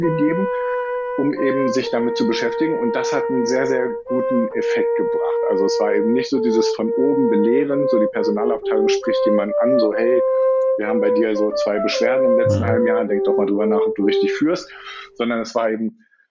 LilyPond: \new Staff \with { instrumentName = "horn" } { \time 4/4 \tempo 4 = 133 b'2. c''4 | ais'1~ | ais'4 c''4 ais'2~ | ais'2 a'4 ais'4~ |
ais'4 c''4 ais'8 gis'8 g'4 | c''4 d''4 c''2 | b'4 c''8 d''8 e''8 c''4. | b'4 g'4 a'4 g'4 | }